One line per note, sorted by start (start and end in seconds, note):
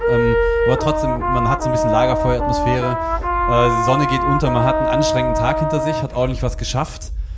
0.00 0.79 A#4
0.79 1.19 D#4
1.20 1.60 F4
1.60 2.38 D#4
2.38 2.79 D4
2.80 3.21 E4
3.22 4.43 F4
4.44 6.06 D#4